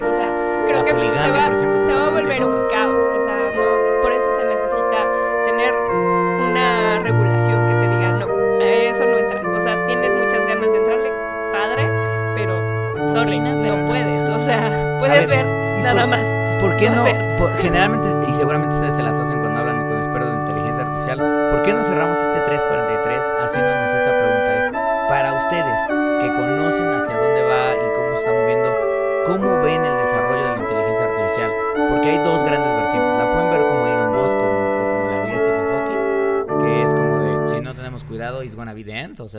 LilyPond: <<
  \new Staff \with { instrumentName = "trumpet" } { \time 4/4 \tempo 4 = 51 ais'2 dis''2 | d''4 c''4 ais'4 dis''4 | d''4 cis''2 fis''4~ | fis''4 e''2 d''4~ |
d''2 fis''2 | g''4 a''4 fis''4 e''4~ | e''4 d''4 e''4 fis''4~ | fis''4 e''2 d''4 | }
  \new Staff \with { instrumentName = "horn" } { \time 4/4 f'4 g'4 ais'4 c''4~ | c''8 ais'4 a'8 f'4 ais'4 | a'1~ | a'1~ |
a'2 d''2~ | d''4 e''4 d''2 | cis''4 b'4 a'2 | b'2 a'8 g'8 fis'4 | }
  \new Staff \with { instrumentName = "trombone" } { \time 4/4 d'2 c'4 f'4~ | f'4.~ f'16 dis'16 d'4 ais4 | f'4 e'2 d'4~ | d'4 cis'2 fis'4~ |
fis'2 a'2 | b'4 e'4 fis'8 g'8 a'8 e'8 | a'8 g'8 fis'4 e'4 d'4~ | d'2 cis'4 a4 | }
  \new Staff \with { instrumentName = "tuba" } { \time 4/4 ais8 a8 g4 c'8 ais8 a4 | ais4 f4 ais,4 g4 | f8 g8 a4 a,4 d4~ | d4 a,2 d4~ |
d2 d'4 cis'4 | b4 cis'4 d'4 a4~ | a4 b4 cis'4 d'8 cis'8 | b8 a8 g4 a4 d4 | }
>>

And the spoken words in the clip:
no o sea, sé. creo La que poligamia, se va, por ejemplo, que se va a volver un caos. O sea, no, por eso se necesita tener una regulación que te diga no, a eso no entra. O sea, tienes muchas ganas de entrarle, padre, pero sorry, Opina, pero no, no. puedes. O sea, puedes ver, ¿y nada por- más. ¿Por qué no? por- generalmente, y seguramente ustedes se las hacen cuando hablan con expertos de inteligencia artificial, ¿por qué no cerramos este 343 haciéndonos esta pregunta? Es, para ustedes que conocen hacia dónde va y cómo se está moviendo, ¿cómo ven el desarrollo de la inteligencia artificial? Porque hay dos grandes vertientes. La pueden ver como Elon Musk como, o como la veía Stephen Hawking, que es como de, si no tenemos cuidado, it's gonna be the end, o sea,